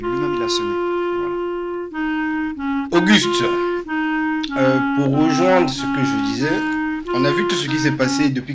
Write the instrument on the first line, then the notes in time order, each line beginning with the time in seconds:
clarinet
0.01 F4
1.91 D#4
2.55 C#4
2.90 D#4
3.19 F4
3.85 D#4
4.47 C#4
5.09 C4
5.74 C#4
6.38 D#4
7.04 F4
7.64 D#4
8.00 C#4